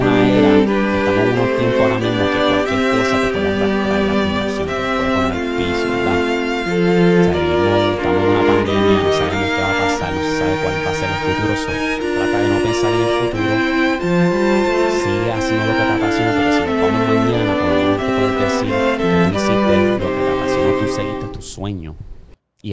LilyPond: <<
  \new Staff \with { instrumentName = "violin" } { \time 4/4 \tempo 4 = 90 g'8 a'8 b'4 c''4 d''4 | e''4 d''2 e''4 | f''2. d''4 | ais'4 dis''4 f''4 g''4~ |
g''4. gis''8 ais''2 | g''4 a''2 g''4 | f''4 e''4 d''4 e''4 | f''8 e''8 d''4 c''2 | }
  \new Staff \with { instrumentName = "violin" } { \time 4/4 d'4 g'4. fis'8 g'4~ | g'1 | f'2 a'4 ais'4 | f'4 g'4 ais'2~ |
ais'2. d''4 | c''2.~ c''8 ais'8 | a'2~ a'8 g'4. | c''8 a'8 b'4 g'2 | }
  \new Staff \with { instrumentName = "viola" } { \time 4/4 b8 c'8 d'4 c'4 d'4 | c'4 b2 c'4~ | c'2 f'2 | d'4 dis'4. d'8 dis'4~ |
dis'2 f'2 | e'4 f'2 e'4~ | e'8 d'8 c'4 d'4 c'4~ | c'4 g'8 f'8 dis'2 | }
  \new Staff \with { instrumentName = "cello" } { \time 4/4 g2 a4 b4 | c'4 g2 c'4 | a2 f4 ais4~ | ais8 gis8 g8 dis8 ais4 dis4~ |
dis4 dis'4 d'4 ais4 | c'4 f8 g8 a8 ais8 c'4 | d'4 a4 b4 c'8 b8 | a8 f8 g4 c2 | }
>>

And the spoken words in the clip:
una era, estamos en unos tiempos ahora mismo que cualquier cosa te puede arrastrar las vibraciones, te las puede poner al piso, ¿verdad? O sea, vivimos, estamos en una pandemia, no sabemos qué va a pasar, no se sabe cuál va a ser el futuro. So, trata de no pensar en el futuro. Sigue haciendo lo que te apasiona, porque si nos vamos mañana, por lo menos tú te puedes decir que tú hiciste lo que te apasionó, tú seguiste tu sueño. Y